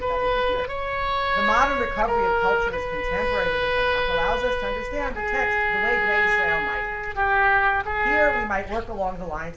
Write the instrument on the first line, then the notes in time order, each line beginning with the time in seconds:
oboe
0.00 B4
0.68 C#5
2.06 A#4
2.71 B4
5.14 G#4
7.15 G4
7.85 G#4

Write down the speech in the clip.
of that over here. The modern recovery of culture cultures contemporary with the Tanakh allows us to understand the text the way Bnei Israel might have. Here, we might work along the lines